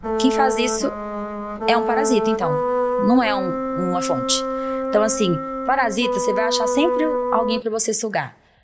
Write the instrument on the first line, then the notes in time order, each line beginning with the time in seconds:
bassoon
0.03 A3
0.79 G#3
1.59 A3
2.39 B3
3.22 C4
6.00 B3